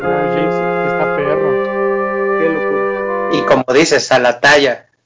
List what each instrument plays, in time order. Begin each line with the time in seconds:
0.00 tuba F3, trombone G#4, horn C5, trumpet F5
1.19 tuba G3, trombone G4, trumpet D5
2.40 horn B4
3.02 trombone F4